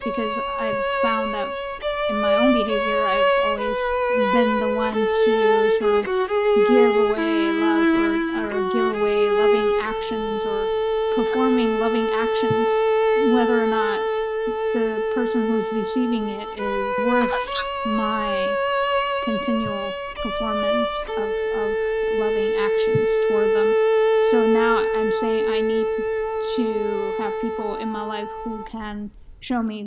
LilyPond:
\new Staff \with { instrumentName = "violin" } { \time 4/4 \tempo 4 = 67 cis''2 d''4 cis''4 | b'4. a'4 gis'16 fis'16 gis'4 | e'4. fis'8 gis'4 a'4~ | a'1~ |
a'2~ a'8 b'4 cis''8~ | cis''2~ cis''8 d''4 a'8~ | a'1~ | a'1 | }